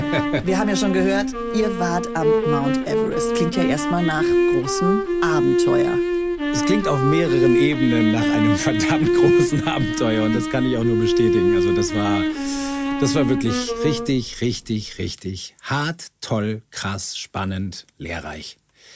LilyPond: \new Staff \with { instrumentName = "viola" } { \time 4/4 \tempo 4 = 136 d'4 c'2 ais4~ | ais4 a8 ais8 c'8 a8 ais4 | c'8 d'8 dis'8 f'4 g'4 f'8~ | f'2~ f'8 d'4 g'8~ |
g'8 f'4 dis'4 d'4 dis'8~ | dis'8 f'4 dis'2~ dis'8~ | dis'8 f'2~ f'8 dis'4 | cis'2~ cis'8 b8 ais4 | }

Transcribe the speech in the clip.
Wir haben ja schon gehört, ihr wart am Mount Everest. Klingt ja erstmal nach großem Abenteuer. Es klingt auf mehreren Ebenen nach einem verdammt großen Abenteuer und das kann ich auch nur bestätigen. Also das war, das war wirklich richtig, richtig, richtig hart, toll, krass, spannend, lehrreich.